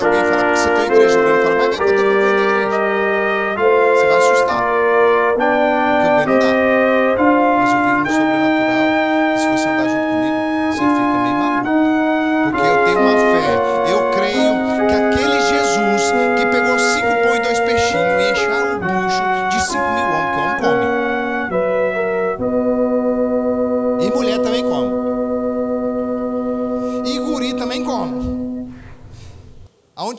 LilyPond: <<
  \new Staff \with { instrumentName = "trumpet" } { \time 4/4 \tempo 4 = 67 ais'4 c''4 d''4 dis''4 | f''4 d''4 g''4 dis''4 | f''4 g''2 gis''4~ | gis''4 fis''4 f''8 dis''8 fis''4~ |
fis''4 f''2.~ | f''4 fis''4 gis''4 fis''4 | e''4 dis''2.~ | dis''1 | }
  \new Staff \with { instrumentName = "horn" } { \time 4/4 f'2 ais'2 | c''4 ais'4 d''4 c''4~ | c''8 ais'2.~ ais'8~ | ais'2 gis'4 cis''4 |
dis''4 cis''2.~ | cis''1 | b'8 ais'8 b'2.~ | b'1 | }
  \new Staff \with { instrumentName = "trombone" } { \time 4/4 d'4 c'4 g'2 | f'2 d'4 g'4 | f'4 dis'2. | f'4 dis'4 f'2 |
dis'8 gis'2~ gis'8 ais'4 | b'8 gis'8 fis'4 f'4 cis'4 | fis'1~ | fis'1 | }
  \new Staff \with { instrumentName = "tuba" } { \time 4/4 ais4 a4 g2 | a4 ais4 b4 c'4 | d'4 dis'2. | d'4 dis'4 cis'8 c'8 ais4 |
c'4 cis'4 b4 ais4 | cis'4 fis4 cis'4 ais4 | fis4 b2.~ | b1 | }
>>